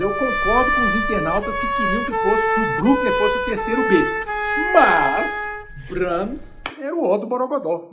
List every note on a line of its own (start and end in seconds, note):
0.00 1.41 D5
1.41 2.11 C#5
2.11 2.82 A4
2.84 3.56 B4
3.56 4.26 A4
4.26 5.69 G#4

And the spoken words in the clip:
Eu concordo com os internautas que queriam que fosse que o Bruckner fosse o terceiro B. Mas Brahms era o O do Borogodó.